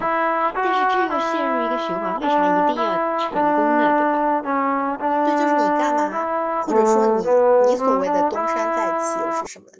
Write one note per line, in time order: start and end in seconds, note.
0.00 0.54 E4
0.55 1.10 F#4
1.10 2.21 E4
2.22 2.76 D4
2.76 3.31 E4
3.34 4.43 D4
4.43 4.98 C#4
5.00 6.11 D4
6.11 6.66 E4
6.69 7.23 A3
7.23 7.78 B3
7.78 8.04 C4
8.04 8.32 D4
8.33 9.44 E4